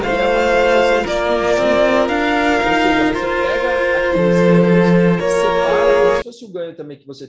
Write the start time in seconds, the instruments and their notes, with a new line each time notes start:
0.00 cello A3, viola F4, violin C5 F5
1.03 cello A#3, violin A#4 D5
1.57 cello C4
2.08 cello D4, violin F5
2.62 cello D#4
3.14 cello F4, violin C5
4.15 cello F3, violin A4
5.18 cello A#3, violin A#4 C#5
5.69 violin G#4